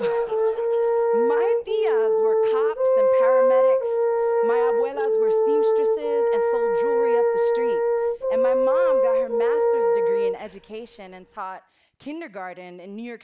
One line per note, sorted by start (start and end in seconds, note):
0.00 0.27 A#4
0.28 0.54 A4
0.54 1.63 A#4
1.67 2.76 A4
2.76 3.80 C5
3.80 4.89 A#4
4.94 6.00 A4
6.00 8.19 A#4
8.21 9.29 C5
9.29 10.38 A#4